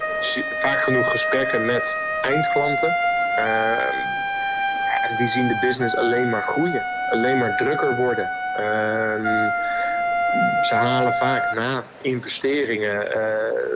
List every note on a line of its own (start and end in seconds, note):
0.00 2.29 D#5
2.29 3.45 F5
3.45 5.75 G5
5.79 9.23 F#5
9.23 11.54 F5